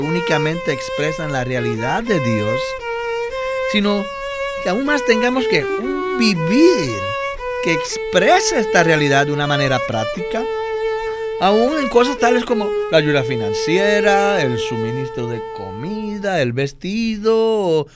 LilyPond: \new Staff \with { instrumentName = "violin" } { \time 4/4 \tempo 4 = 118 ais'4 c''2 gis'8 ais'8 | c''4. ais'4 c''4 cis''8~ | cis''4. b'4 a'8 g'8 fis'8~ | fis'8 b'4 cis''4 b'4 a'8~ |
a'2~ a'8 d''8 cis''8 d''8 | a'2~ a'8 d''8 cis''8 b'8 | a'8 gis'4 a'2~ a'8~ | a'1 | }